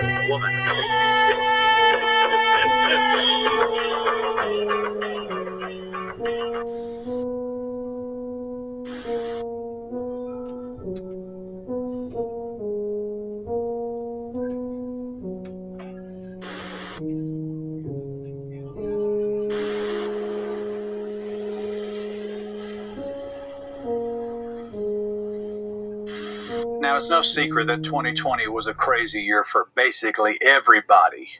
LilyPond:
\new Staff \with { instrumentName = "tuba" } { \time 4/4 \tempo 4 = 68 b,4 b4 ais4 b4 | ais4 gis4 fis4 ais4 | b2~ b16 ais4 b8.~ | b16 fis4 b8 ais8 gis4 ais8.~ |
ais16 b4 fis2 dis8.~ | dis16 cis4 gis2~ gis8.~ | gis2 cis'4 ais4 | gis2 ais4 dis4 | }